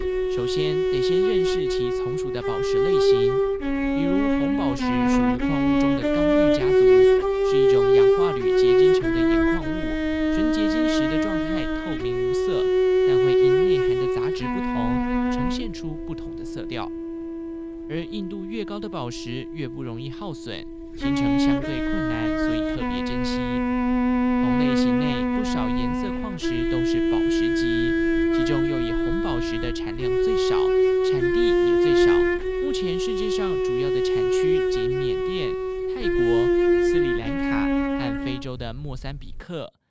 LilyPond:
\new Staff \with { instrumentName = "viola" } { \time 4/4 \tempo 4 = 50 fis'2 g'4 cis'4 | b8 cis'8 d'8 fis'8 g'4 fis'8 e'8 | dis'2 fis'2 | b4 e'2.~ |
e'4. cis'8 dis'4 b4~ | b2 e'2~ | e'4 fis'4 f'4 fis'4~ | fis'2 f'4 cis'4 | }